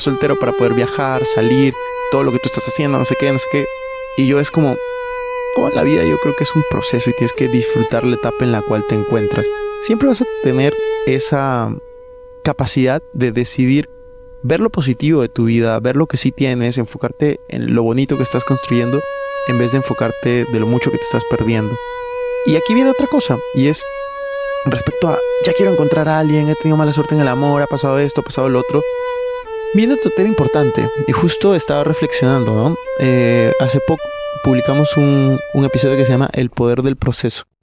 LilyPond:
\new Staff \with { instrumentName = "violin" } { \time 4/4 \tempo 4 = 53 g'4 a'8 b'8 c''2 | b'2~ b'8 a'8 gis'4~ | gis'4 a'4 b'2~ | b'1 |
cis''2 ais'4 b'4~ | b'4 cis''4 b'4 ais'4~ | ais'4 b'4 a'2 | b'4 c''4 d''4. c''8 | }